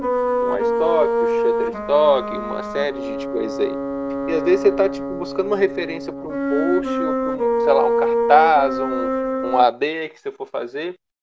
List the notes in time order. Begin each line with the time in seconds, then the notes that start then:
0.00 B3
0.58 A#3
1.72 G#3
2.86 C#3
6.27 C#4
6.83 C4
7.37 A#3
8.53 C4